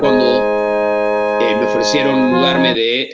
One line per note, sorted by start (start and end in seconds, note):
0.00 2.29 G#3
0.00 2.31 D#4
0.00 2.75 C5
0.00 2.75 G#5
2.29 2.75 F3
2.29 2.54 F4
2.54 2.75 D#4